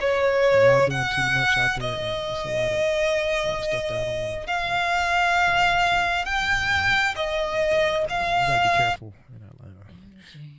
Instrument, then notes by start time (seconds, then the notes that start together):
violin
0.00 C#5
0.90 F#5
1.80 D#5
4.47 F5
6.25 G5
7.15 D#5
8.09 F5